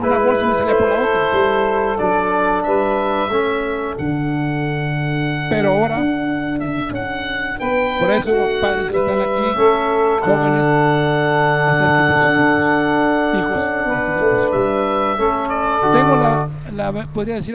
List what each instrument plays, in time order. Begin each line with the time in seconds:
0.00 tuba G#3, trombone E4, saxophone B4, oboe B4
0.65 tuba A3, oboe C5
0.99 saxophone A4
1.32 tuba G3
1.97 tuba F#3, trombone D4, oboe D5
2.63 tuba G3, saxophone B4, oboe E5
3.28 tuba A3, trombone C#4, saxophone A4
3.96 tuba D3, trombone D4, oboe F#5
5.94 tuba D4
6.59 oboe E5
6.90 tuba C#4, oboe F#5
7.59 tuba B3, saxophone B4, oboe G5
8.24 tuba A3, saxophone F#4, oboe F#5
8.88 tuba G3, saxophone B4, oboe E5
9.54 tuba A3, trombone C#4, saxophone A4
10.21 tuba D3, trombone D4, oboe F#5
12.21 tuba D4
13.55 tuba C#4
13.85 tuba B3, saxophone B4
14.19 tuba A3
14.51 tuba G3, oboe E5
15.17 tuba A3, trombone C#4, saxophone A4
15.48 oboe D5
15.81 tuba D3, trombone F#4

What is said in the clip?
en una bolsa y me salía por la otra. Pero ahora es diferente. Por eso, padres que están aquí, jóvenes, acérquense a sus hijos. Hijos, acérquense a sus padres. Tengo la, podría decir,